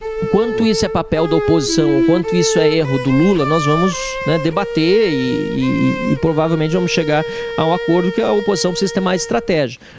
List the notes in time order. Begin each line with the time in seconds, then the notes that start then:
0.01 A4
1.13 G#4
1.67 E4
2.23 A4
2.83 B4
3.07 C5
3.38 D5
3.92 C5
4.51 A#4
5.62 C5
6.16 A#4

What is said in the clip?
Quanto isso é papel da oposição, quanto isso é erro do Lula, nós vamos né, debater e, e- e provavelmente vamos chegar a um acordo que a oposição precisa ter mais estratégia.